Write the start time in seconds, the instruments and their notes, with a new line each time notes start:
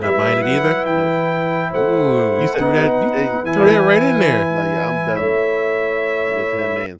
0.00 tuba G3, trombone E4, horn B4, trumpet E5
0.41 tuba F#3, trumpet F#5
0.85 tuba E3, trumpet G5
1.69 tuba A3, horn C5, trumpet F#5
2.58 tuba B3, trombone D#4, horn B4
3.43 tuba E3, trombone E4, trumpet G#5
5.13 tuba A3, horn C#5, trumpet E5